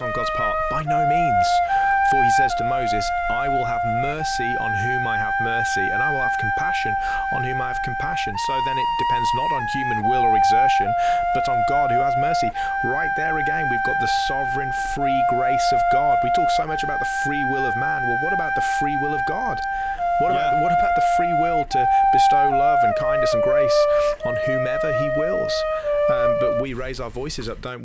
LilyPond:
\new Staff \with { instrumentName = "flute" } { \time 4/4 \tempo 4 = 72 dis''4 f''4 g''4 f''4~ | f''4 g''2.~ | g''2 ais''4. gis''8 | g''4 f''2 g''4~ |
g''2 f''2 | g''1 | f''2 g''4 f''8 dis''8 | d''4 dis''2 d''4 | }